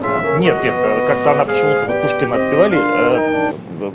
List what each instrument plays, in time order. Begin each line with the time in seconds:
0.00 tuba C#4, trombone F4, horn G#4, trumpet E5
0.23 tuba A#3, trombone C#4, horn A#4
0.43 tuba F#3, trombone F#4, trumpet D#5
0.65 tuba B3, horn B4
1.45 tuba G#3, trombone G#4, horn C5, trumpet F5
1.85 tuba B3, trombone G4, horn D5, trumpet G5
2.31 tuba C4, horn C5, trumpet D#5
2.70 tuba D4, trombone F4, horn A#4, trumpet F5
3.10 tuba D#4, trombone D#4, trumpet G5
3.32 trombone D4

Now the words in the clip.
Там, нет, нет, как-то она почему-то, вот Пушкина отпевали, э,